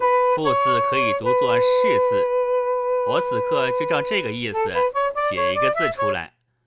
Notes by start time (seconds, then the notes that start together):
0.00 B4
0.43 C#5
1.22 B4
4.51 A4
4.72 B4
4.92 C#5
5.14 D5
5.34 C#5
5.54 D5
5.74 E5
5.95 C#5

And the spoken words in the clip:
复字可以读作是字。我此刻就照这个意思写一个字出来，